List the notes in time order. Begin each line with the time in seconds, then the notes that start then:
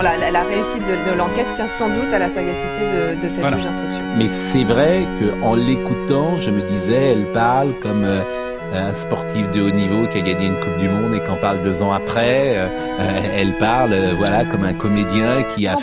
0.00 B3 D#4 F#4 D#5
0.79 G#3 B4 F5
1.17 F#5
1.56 C#4 A#4
2.33 C#3 G#4 F5
3.13 F#3 A#4 F#5
5.47 F#4 C#5
7.81 B3 B4 D#5
8.57 E3 G#4 E5
11.73 G#3
12.48 B3 D#4 F#5
13.25 E4 G#5
14.02 E3
14.79 A3 C#5 E5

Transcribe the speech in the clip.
La, réussite de, l'enquête tient sans doute à la sagacité de, cette juge d'instruction. Mais c'est vrai qu'en l'écoutant, je me disais, elle parle comme. Euh, un sportif de haut niveau qui a gagné une Coupe du Monde et qu'en parle deux ans après, euh, euh, elle parle euh, voilà comme un comédien qui a non, fait.